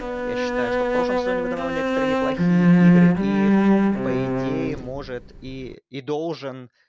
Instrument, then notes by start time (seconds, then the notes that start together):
cello
0.00 B3
1.57 C4
2.38 F3
3.15 G3
3.95 C3